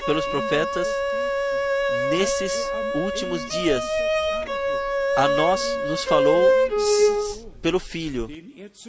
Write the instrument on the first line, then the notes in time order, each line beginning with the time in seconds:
violin
0.00 C#5
3.49 D#5
4.47 C#5
6.06 C5
6.69 G#4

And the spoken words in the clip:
pelos profetas, nesses últimos dias, a nós nos falou pelo Filho,